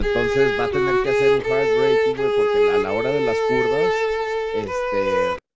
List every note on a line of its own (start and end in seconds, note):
0.02 0.72 G#4
0.72 1.05 F#4
1.05 1.40 G#4
1.43 2.14 A4
2.16 2.86 G#4
2.86 4.65 A4
4.66 5.38 B4